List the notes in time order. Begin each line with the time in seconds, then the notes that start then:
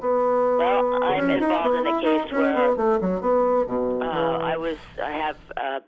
0.00 B3
1.15 C#4
1.39 D#4
1.61 B3
1.83 E4
2.02 D#4
2.30 C#4
2.53 B3
2.76 A3
3.00 F#3
3.20 B3
3.66 B2
4.11 E3